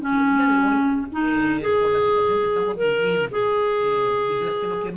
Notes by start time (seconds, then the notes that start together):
0.00 C#4
1.12 D#4
1.60 G#4
2.76 A#4
3.31 G#4